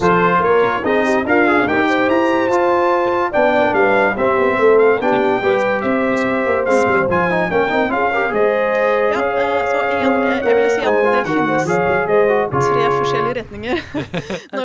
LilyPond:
<<
  \new Staff \with { instrumentName = "trumpet" } { \time 4/4 \tempo 4 = 144 c''4 cis''4 dis''4 f''4 | g''4 ais''4 a''2 | g''4 f''4 e''4. f''8 | g''2 e''2 |
f''4 gis''4 g''4 f''4 | dis''2 f''2~ | f''4 fis''4 gis''4 fis''4 | f''4 dis''4 cis''2 | }
  \new Staff \with { instrumentName = "horn" } { \time 4/4 a'4 ais'4 gis'8 g'8 f'4 | ais'8 c''2.~ c''8 | d''4 b'4 g'4 a'4 | g'4 b'4 c''2~ |
c''2 ais'4 gis'8 ais'8 | c''2 cis''2~ | cis''2 c''4 ais'8 c''8 | cis''4 c''4 gis'2 | }
  \new Staff \with { instrumentName = "trombone" } { \time 4/4 f'2 dis'4 ais'8 gis'8 | g'2 f'2 | d'2 c'2 | d'4 g'2. |
c'4 f'8 dis'8 cis'8 dis'8 f'8 g'8 | gis'1~ | gis'4 ais'4 dis'8 f'8 fis'4 | gis'4. fis'8 f'2 | }
  \new Staff \with { instrumentName = "tuba" } { \time 4/4 f4 ais4 c'4 d'4 | dis'4 e'4 f'2 | b4 g4 c'8 b8 a4 | b4 g4 c'4. ais8 |
gis8 g8 f4 ais8 c'8 cis'4 | gis2 cis'2 | c'4 ais4 gis4 dis4 | f8 fis8 gis4 cis2 | }
>>